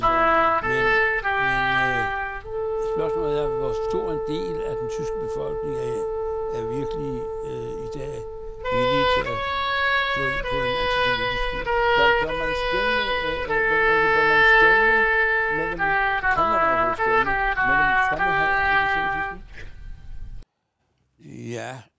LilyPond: \new Staff \with { instrumentName = "oboe" } { \time 4/4 \tempo 4 = 99 e'4 a'4 g'2 | a'1~ | a'1~ | a'2~ a'16 b'4 cis''8.~ |
cis''4~ cis''16 b'2 ais'8.~ | ais'16 b'2 a'4.~ a'16~ | a'2 g'8. fis'16 e'4 | a'8 g'8 fis'4 g'2 | }